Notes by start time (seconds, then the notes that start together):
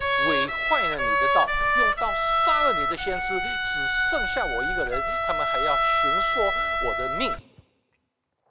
0.00 C#5
0.47 E5
0.97 C#5
1.46 D5
1.96 E5
2.97 F#5
4.90 E5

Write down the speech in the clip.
毁坏了你的道，用刀杀了你的先知，只剩下我一个人，他们还要寻说我的命。